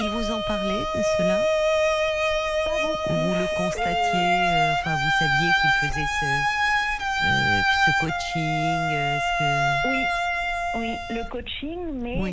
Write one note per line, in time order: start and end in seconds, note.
0.00 3.75 D#5
3.77 4.83 F5
4.83 5.90 G5
5.93 6.99 G#5
6.99 8.06 G5
8.08 11.29 F5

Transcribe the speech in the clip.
il vous en parlait de cela? Pas beaucoup. Ou vous le constatiez Enfin, vous saviez qu'il faisait ce, euh, ce coaching euh, Est-ce que Oui. Oui, le coaching, mais Oui.